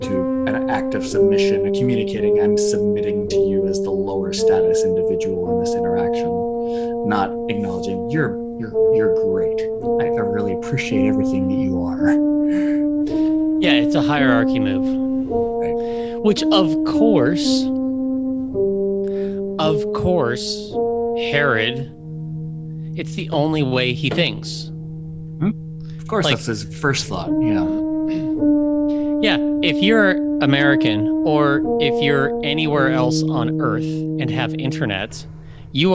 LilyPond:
\new Staff \with { instrumentName = "tuba" } { \time 4/4 \tempo 4 = 55 c'4 g4 gis4 g4 | a4 ais2. | a4 ais4 c'4 d'4 | dis'8 d'8 c'4 ais4 dis'8 d'8 |
c'4 g4 gis4 ais4 | dis1~ | dis4 dis'4 d'2 | dis'4 ais4 dis2 | }